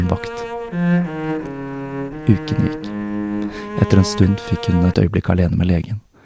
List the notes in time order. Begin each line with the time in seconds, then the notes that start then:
0.01 A#3
0.72 F3
1.05 D#3
1.42 C#3
2.11 D#3
2.82 G#2
3.51 G#3
4.24 A#3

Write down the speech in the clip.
en vakt. Ukene gikk. Etter en stund fikk hun et øyeblikk alene med legen,